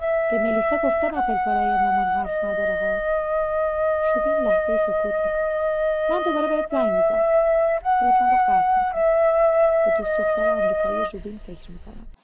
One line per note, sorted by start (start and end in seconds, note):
0.00 1.11 E5
1.14 2.24 F#5
2.24 6.68 D#5
6.69 7.80 E5
7.81 8.92 F#5
8.92 10.02 E5
10.02 11.13 D#5